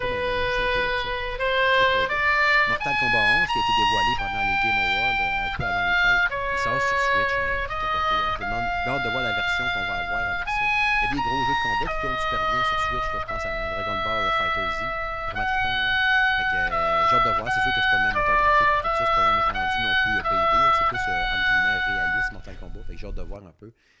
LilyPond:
\new Staff \with { instrumentName = "oboe" } { \time 4/4 \tempo 4 = 86 b'2 c''4 d''4 | gis''4 ais''4 g''2 | f''4 cis''2 dis''4 | f''2. gis''4 |
ais''4 dis''2 e''4~ | e''2 fis''2 | e''4 fis''4 d''4 e''4 | fis''4 e''4 fis''2 | }